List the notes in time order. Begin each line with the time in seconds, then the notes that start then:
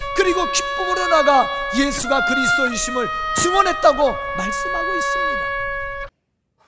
0.00 C#5
2.03 F5
2.70 D#5
4.04 C#5